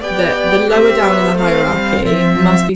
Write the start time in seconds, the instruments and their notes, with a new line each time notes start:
0.00 cello B3, viola G4, violin D5 G5
0.69 cello C4, violin C5 E5
1.01 cello B3
1.33 cello A3, viola C4, violin F5
1.67 cello G3
2.02 cello F3, violin E5